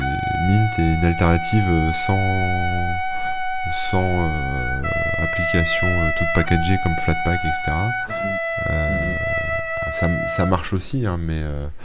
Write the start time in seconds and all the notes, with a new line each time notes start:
0.00 F#5
4.83 E5
6.46 F#5
8.09 E5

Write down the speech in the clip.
Mint est une alternative sans sans euh, application euh, toute packagée comme Flatpak, etc. Euh. Ça, ça, marche aussi, hein, mais,